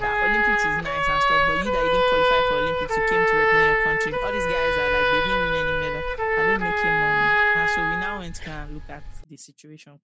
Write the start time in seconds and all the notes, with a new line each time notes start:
0.00 G#4
0.84 C#5
1.65 B4
2.89 A4
4.11 B4
6.17 A4
6.59 G#4